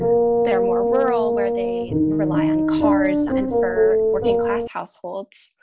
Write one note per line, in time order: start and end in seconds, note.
0.00 1.87 A#3
1.90 2.32 D#3
2.32 2.79 D#4
2.80 3.27 D4
3.29 3.51 C4
3.51 3.74 A#3
3.74 4.21 A3
4.22 4.67 A#3